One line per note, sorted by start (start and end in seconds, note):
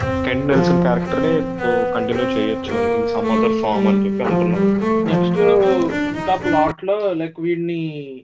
0.00 0.51 C4
0.54 1.05 F3
1.05 1.59 C4
1.59 2.12 B3
2.15 2.68 C4
2.70 3.23 A#3
3.23 3.73 A3
3.73 4.26 G3
4.29 4.53 F3
4.53 4.80 G3
4.80 5.07 A3
5.09 5.34 F3
5.34 5.61 A#3
5.62 5.89 C4
5.90 6.14 D4
6.14 6.41 D#4
6.42 6.69 D4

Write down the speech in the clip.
Ken Nelson character నే కంటిన్యూ చేయొచ్చు అని ఇన్ సమ్ అదర్ ఫామ్ అని చెప్పి అంటున్నారు. నెక్స్ట్ ఇంకా ప్లాట్లో లైక్ వీడిని